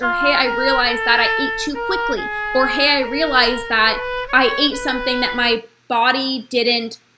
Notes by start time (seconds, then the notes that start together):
0.01 F4
0.43 A#4
0.84 A4
1.74 A#4
2.16 G#4
3.00 A#4
3.86 B4
4.27 C#5
4.71 B4